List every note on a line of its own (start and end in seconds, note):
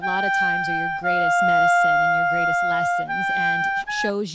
0.00 1.02 G5
1.02 3.07 F5
3.07 3.83 G5
3.86 4.10 G#5